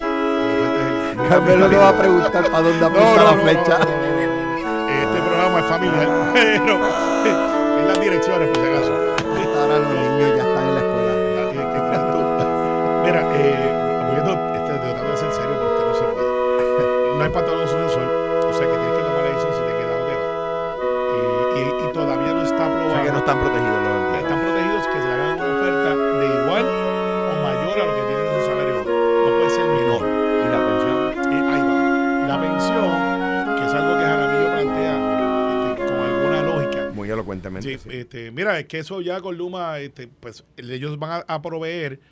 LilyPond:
<<
  \new Staff \with { instrumentName = "clarinet" } { \time 4/4 \tempo 4 = 52 e''4 fis''4 gis''2 | fis''2 e''4 b'4 | cis''4 dis''4 e''2~ | e''2 dis''4 e''4~ |
e''2 dis''4 e''4 | fis''4 gis''4 fis''8 e''8 dis''4~ | dis''4 cis''4 dis''4 f''4 | dis''8 f''16 fis''16 f''4 dis''4 cis''4 | }
  \new Staff \with { instrumentName = "violin" } { \time 4/4 gis'4 b'2. | cis''4 b'4. a'4 gis'8 | a'2 gis'2~ | gis'4 b'2.~ |
b'2.~ b'8 ais'8 | b'2 cis''2 | c''4 ais'4 gis'8 fis'8 f'4 | ais'4 gis'4. fis'8 f'4 | }
  \new Staff \with { instrumentName = "clarinet" } { \time 4/4 e'4 dis'4 e'2~ | e'4 d'4 e'2~ | e'4 fis'4 b2~ | b4 gis'4 fis'4 gis'4~ |
gis'2 fis'4 e'4 | fis'4 e'8 fis'8 gis'4 a'4 | gis'8 fis'8 f'4 dis'4 cis'4~ | cis'2 c'4 gis4 | }
  \new Staff \with { instrumentName = "bassoon" } { \time 4/4 cis'4 b8 a8 gis8 fis8 e4 | a4 b4 cis'8 d'8 e'4 | a4 fis4 e2~ | e4 gis8 ais8 b4 e4~ |
e2 b4 cis'4 | dis'4 e'4 cis'4 fis4 | gis4 ais4 c'4 cis'4 | fis4 gis4 gis,4 cis4 | }
>>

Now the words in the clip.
Lo que falta es el hilo. Nunca Carmelo me no va a preguntar para dónde apunta no, la no, flecha. no, no, no, no, no. Este Ah. programa es familiar, Ah. pero es las direcciones, por si acaso. Ahora los No. niños ya están en la escuela. Ah, y ¿Qué creas tú? Mira, eh, volviendo, este, de trato de ser serio, pero usted no se puede. No hay patólogo sucesor, o sea que tienes que tomar la decisión si te quedas o te vas. Y, y- y todavía no está O aprobado. sea que no están protegidos los empleados. Están protegidos que se le hagan una oferta de igual o mayor a lo que tienen de su salario hoy. No puede ser menor. ¿Y la pensión? Eh, ahí vamos. La pensión, que es algo que Jaramillo plantea este, con alguna lógica. Muy elocuentemente. Sí, sí. Este, mira, es que eso ya con Luma, este, pues ellos van a, a proveer